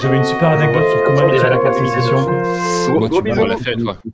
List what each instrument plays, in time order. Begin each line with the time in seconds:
0.00 tuba C4, trombone F#4, horn A4, trumpet D#5
0.37 tuba A#3, horn A#4
0.73 tuba A3, trombone F4, horn C5
1.48 tuba A#3, trumpet C#5
1.87 horn A#4
2.25 tuba F3, trumpet C5
2.62 horn A4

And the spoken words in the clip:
j'avais une super anecdote sur Comme comment il dirait prépare ses l'Académie des sessions, neufs. quoi. Gros, Bon, tu bisous. la faire, toi.